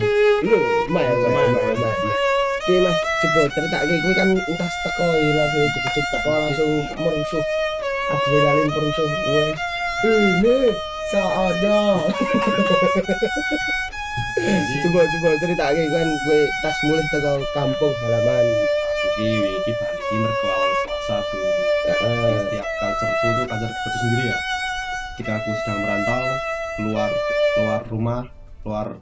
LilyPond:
\new Staff \with { instrumentName = "violin" } { \time 4/4 \tempo 4 = 69 gis'8 ais'8 b'4 cis''4 dis''8 e''8 | fis''4 f''2. | dis''4 cis''4 dis''4 f''4 | dis''2 cis''4 fis''4 |
gis''2 fis''2 | d''2. cis''4 | d''2 e''4 fis''4~ | fis''4 e''2 d''4 | }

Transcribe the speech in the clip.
Mas. Lu lumayan, lumayan, lumayan, lumayan. Tapi Mas, coba cerita kayak gue kan entas teko ya lagi ujuk-ujuk teko langsung merusuh adrenalin perusuh wes ini saatnya coba coba cerita kayak kan gue tas mulai teko kampung halaman aku ki wingi ki balik ki mergo awal puasa, Bro. Jadi Heeh. setiap cultureku tuh culture itu sendiri ya. Ketika aku sedang merantau keluar keluar rumah, keluar